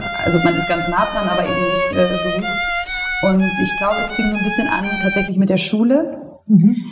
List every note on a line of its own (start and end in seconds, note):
0.00 0.97 F5
0.98 1.45 D#5
1.45 1.92 C#5
1.92 2.41 D#5
2.41 2.85 F5
2.85 3.34 F#5
3.39 3.88 G#5
3.90 4.09 F5
4.09 4.33 F#5
4.34 4.82 G#5
4.83 5.29 G5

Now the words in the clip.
Also man ist ganz nah dran, aber eben nicht äh, bewusst. Und ich glaube, es fing so ein bisschen an tatsächlich mit der Schule mhm.